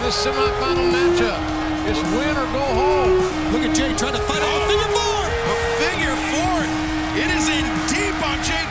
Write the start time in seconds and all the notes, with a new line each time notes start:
0.00 G#4
0.65 F4
1.32 D#4
2.68 F#4
3.30 D#4
3.95 G#4
5.27 A#4
5.92 D#4